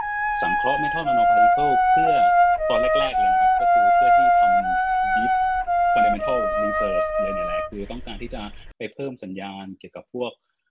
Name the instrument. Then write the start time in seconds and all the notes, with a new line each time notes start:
flute
0.00 G#5
1.04 F5
1.54 F#5
2.05 F5
2.57 D#5
3.10 F#5
3.59 F5
4.61 F#5
5.65 F5
6.17 D#5